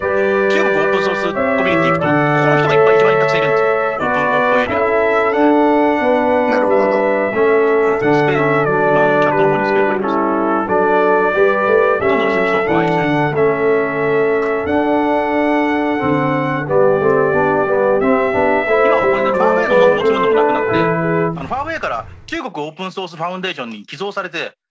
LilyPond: <<
  \new Staff \with { instrumentName = "trumpet" } { \time 4/4 \tempo 4 = 90 d''2 e''4 fis''4 | e''2 d''4 e''4 | fis''2 e''2 | fis''8 e''8 d''4 b'4 a'4 |
d''2 e''4 fis''4 | e''2 fis''2~ | fis''4 d''2 e''4~ | e''4 d''4 c''8 b'4. | }
  \new Staff \with { instrumentName = "horn" } { \time 4/4 b'2 cis''4 d''4 | cis''2 b'4 a'4~ | a'4 b'2 a'4~ | a'2 g'8. fis'16 e'4 |
a'4 b'4 a'2~ | a'1~ | a'4 g'2. | c''4. b'8 a'4. gis'8 | }
  \new Staff \with { instrumentName = "trombone" } { \time 4/4 g'2. a'4~ | a'2 fis'4 e'4 | d'2. cis'4 | d'8 cis'8 d'2 cis'4 |
d'4 g'4 cis'4 d'4 | cis'2 d'2 | c'4 b8 c'8 d'8 b8 c'8 d'8 | e'4 a8 b8 c'8 d'8 e'4 | }
  \new Staff \with { instrumentName = "tuba" } { \time 4/4 g2 c'8 e8 d4 | a2 b4 cis'4 | d'4 b4 g4 a4 | d4 fis4 g2 |
fis4 g8 a8 g8 fis8 e8 d8 | a2 d'2 | d4 g8 a8 b8 g8 c'8 b8 | a8 g8 fis8 gis8 a4 e4 | }
>>